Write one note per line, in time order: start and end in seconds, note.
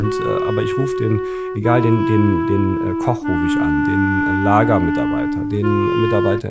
0.01 1.61 F#4
1.61 3.20 E4
3.20 5.60 D4
5.60 6.40 F4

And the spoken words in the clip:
Und äh, aber ich rufe den, egal den den den äh, Koch rufe ich an, den äh, Lagermitarbeiter, den Mitarbeiter